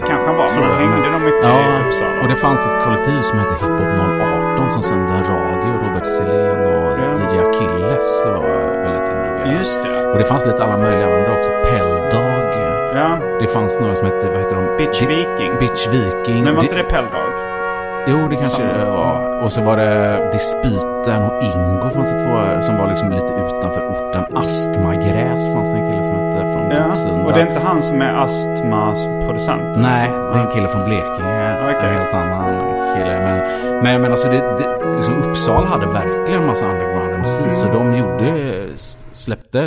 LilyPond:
<<
  \new Staff \with { instrumentName = "flute" } { \time 4/4 \tempo 4 = 50 b'4 cis''4 d''8 cis''8 b'4 | a'4 b'4 cis''8 d''8 e''4 | dis''2 e''4 cis''4~ | cis''2.~ cis''16 dis''8.~ |
dis''16 e''4 dis''4 e''4 dis''8.~ | dis''16 e''2.~ e''8.~ | e''4 dis''4 e''4 fis''8 e''8 | dis''4 cis''2 b'4 | }
  \new Staff \with { instrumentName = "trumpet" } { \time 4/4 fis'8 gis'8 a'2 gis'4 | fis'4 e'2 fis'4~ | fis'4 gis'2 fis'4~ | fis'2~ fis'16 ais'4 b'8.~ |
b'1~ | b'1~ | b'2 gis'4 fis'4~ | fis'4 gis'4 fis'2 | }
  \new Staff \with { instrumentName = "trombone" } { \time 4/4 d'4 e'4 a4 e'8 d'8 | cis'4 b4 a8 b8 cis'4 | b2. ais4~ | ais2~ ais16 fis'4.~ fis'16~ |
fis'16 gis'4 fis'4 gis'4 fis'8.~ | fis'16 gis'2.~ gis'8.~ | gis'4 fis'4 e'4 cis'4 | b4. ais16 gis16 ais4 dis'4 | }
  \new Staff \with { instrumentName = "tuba" } { \time 4/4 b4 a8 g8 fis4 e4 | fis4 gis4 a4 ais4 | b4 gis4 cis4 fis4~ | fis2.~ fis16 b8.~ |
b16 gis8 ais8 b4 e4 b8.~ | b16 e2.~ e8.~ | e4 b4 cis'4 ais4 | b4 e4 fis4 b,4 | }
>>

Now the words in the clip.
kanske han var, men han jag, hängde nog mycket i Uppsala. Och det fanns ett kollektiv som hette Hiphop 018 som sände radio. Robert Silén och Ja. DJ Achilles var väldigt involverade. Just det. Och det fanns lite alla möjliga andra också. Pelldag. Ja, Det fanns några som hette, vad heter de? Bitch Viking. Bitch Viking. men var inte det Pelldag? Jo, det kanske det var. Och så var det Dispyten och Ingo fanns det två som var liksom lite utanför orten. Astmagräs fanns det en kille som hette från Ja, Gottsunda. och det är inte han som är astmaproducent? Nej, det är en kille från Blekinge. Okej. En helt annan kille. Men, men jag menar, så det, det, liksom Uppsala hade verkligen en massa underground MC. Mm. Så de gjorde, släppte,